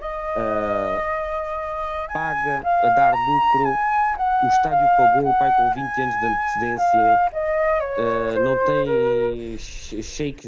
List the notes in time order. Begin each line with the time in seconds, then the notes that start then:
0.00 D#5
2.08 G#5
2.63 F5
3.12 A#5
3.64 G#5
4.17 F#5
4.69 F5
5.22 F#5
5.75 G#5
6.77 F5
7.32 D#5
7.80 C#5
8.34 C5
8.86 A#4